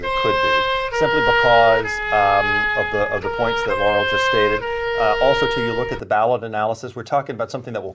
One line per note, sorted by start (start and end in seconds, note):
0.03 0.91 C5
0.91 1.83 A#4
1.83 3.21 G#4
3.22 3.68 A#4
3.68 4.61 C5
4.61 5.99 A#4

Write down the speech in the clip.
It could be simply because um, of the of the points that Laurel just stated. Uh, also, to you look at the ballot analysis, we're talking about something that will